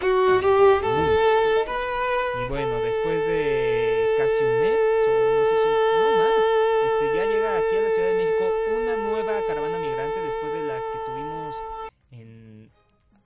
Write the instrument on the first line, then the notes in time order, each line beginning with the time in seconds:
violin
0.01 F#4
0.42 G4
0.82 A4
1.66 B4
2.55 A4